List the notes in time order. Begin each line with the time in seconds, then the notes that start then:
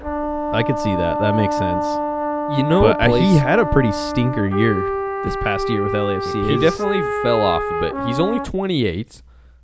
0.00 D4
4.50 G4
6.78 G#4
7.91 C#4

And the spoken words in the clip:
I could see that. That makes sense. You know, but uh, place, he had a pretty stinker year this past year with LAFC. he His- definitely fell off a bit. He's only 28.